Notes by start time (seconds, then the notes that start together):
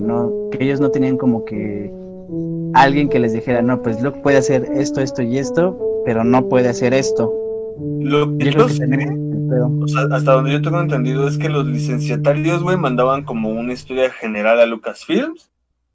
0.00 G#3
0.75 A3
1.54 F#3
2.28 E3
3.06 A3
3.50 B3
3.87 C#4
4.26 A3
4.65 D4
5.04 C#4
5.41 B3
5.78 A3
6.22 G3
6.99 A3
7.76 D3